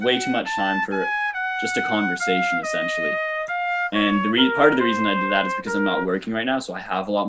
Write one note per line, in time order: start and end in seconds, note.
0.00 0.43 F#5
0.44 0.88 A5
0.90 1.33 G#5
1.33 2.19 F#5
2.19 2.62 F5
2.62 3.48 D#5
3.48 3.91 F5
3.92 4.36 C#5
4.37 4.79 A#4
4.79 5.66 C5
5.66 6.09 A#4